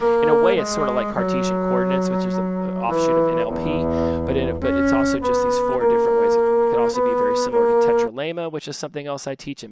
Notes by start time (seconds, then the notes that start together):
0.00 A#3
0.56 G#3
1.15 F#3
2.87 E3
3.47 E2
4.60 C#4
5.21 B3
5.80 A#3
6.92 B3
7.51 A#3